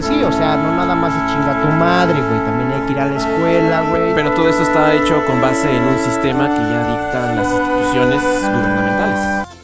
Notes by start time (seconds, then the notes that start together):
0.00 A2 C#4 E4 A4
3.13 A3 A4 E5
4.21 B3 D4
5.24 C#4 E4
6.29 D4 F#5
7.36 B3 B4
8.40 G3 G5